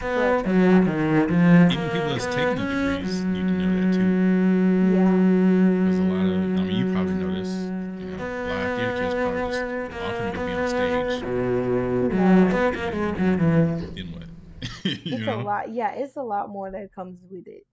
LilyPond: \new Staff \with { instrumentName = "cello" } { \time 4/4 \tempo 4 = 139 b4 fis4 dis4 f4 | ais4 b4 cis'4 fis4~ | fis1~ | fis1~ |
fis2. b4~ | b2. ais4 | b2 b,2 | fis4 b8 ais8 gis8 fis8 e4 | }